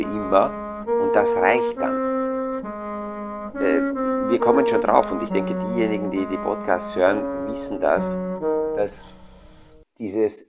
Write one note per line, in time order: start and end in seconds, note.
0.00 0.85 G#3
0.85 1.73 A#3
1.75 2.62 C4
2.62 3.50 G#3
3.53 3.94 C#4
3.94 4.38 C4
4.38 4.82 A#3
4.86 5.28 G#3
5.28 6.14 F#3
6.14 7.02 G#3
7.04 7.93 C#3
7.96 8.39 F#3
8.39 8.83 D#3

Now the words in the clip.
immer und das reicht dann. Äh, wir kommen schon drauf und ich denke, diejenigen, die die Podcasts hören, wissen das, dass dieses